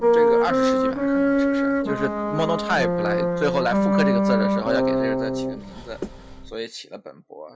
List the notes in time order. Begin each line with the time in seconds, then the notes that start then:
0.00 A#3
0.47 C4
0.95 C#4
1.85 G#3
2.77 F3
3.70 G3
4.62 C3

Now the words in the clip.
这个二十世纪吧，可能是不是？就是 monotype 来最后来复刻这个字的时候，要给这个字起个名字，所以起了本博。